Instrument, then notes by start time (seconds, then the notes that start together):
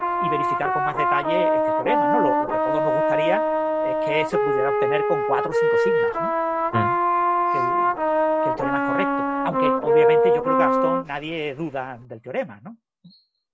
trombone
0.00 F4
0.63 F#4
0.96 F4
1.23 D#4
1.86 D4
2.49 D#4
4.31 G#4
5.51 A#4
6.14 E4
6.73 F4
7.96 D#4
8.61 C#4
9.51 C4
9.82 A#3
10.43 C4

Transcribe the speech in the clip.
y verificar con más detalle este teorema, ¿no? Lo, lo que todos nos gustaría es que se pudiera obtener con cuatro o cinco sigmas, ¿no? Mm. Que, el, que el teorema es correcto. Aunque obviamente yo creo que a Stone nadie duda del teorema, ¿no?